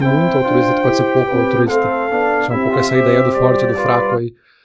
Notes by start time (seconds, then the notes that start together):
0.00 C4 E4 C5 G5
0.43 D4 F4
0.83 E4 G4
1.26 C4 B4
1.65 A3 C4 A4 F5
2.10 B3 D4
2.50 C4 E4 G4 E5
2.71 F4
2.92 G4 C5
3.33 G3 D5
3.76 F4 B4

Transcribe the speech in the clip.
muito altruísta, tu pode ser pouco altruísta. Deixar um pouco essa ideia do forte e do fraco aí.